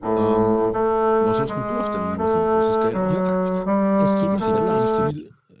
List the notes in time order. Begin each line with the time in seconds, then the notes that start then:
0.02 A2
0.73 A3
1.48 G#3
2.17 A3
2.93 F#3
3.65 G3
4.39 A3